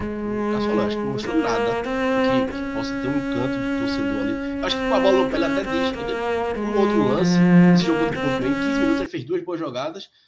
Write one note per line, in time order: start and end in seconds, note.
0.00 1.23 G#3
1.26 1.84 A#3
1.84 2.47 C4
2.51 4.68 C#4
4.68 5.30 C4
5.32 5.63 C#4
5.64 5.94 C4
5.94 6.55 A#3
6.55 7.17 G#3
7.19 7.80 F3
7.80 8.12 A#3
8.15 8.41 C4
8.41 9.04 C#4